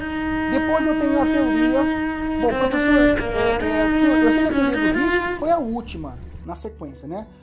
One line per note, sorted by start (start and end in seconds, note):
0.00 2.48 D#4
2.50 2.71 C4
2.71 3.16 D4
3.19 3.60 A#3
3.60 4.51 D#4
4.51 4.73 C#4
4.73 4.94 D#4
4.94 5.39 F4